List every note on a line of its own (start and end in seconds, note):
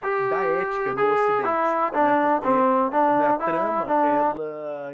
0.02 0.97 G4
0.97 1.44 G#4
1.44 1.92 E4
1.93 2.42 D4
2.43 2.91 C4
2.91 3.39 D4
3.39 3.87 E4
3.87 4.35 D4